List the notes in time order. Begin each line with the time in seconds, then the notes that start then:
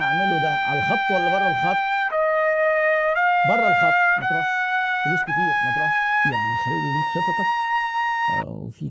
0.00 G5
2.11 D#5
3.15 F5
4.21 F#5
5.26 G#5
6.32 A#5